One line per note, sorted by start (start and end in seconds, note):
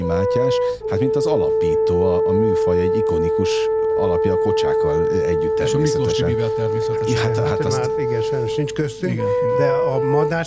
0.00 0.78 B4
0.80 9.17 A4
9.17 9.93 B4
9.93 10.31 A4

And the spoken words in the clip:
Mátyás, hát mint az alapító, a, a műfaj egy ikonikus alapja a kocsákkal együtt természetesen. És a Miklós természetesen. Hát, hát, hát azt... már, igen, sajnos nincs köztünk, igen, igen. de a Madár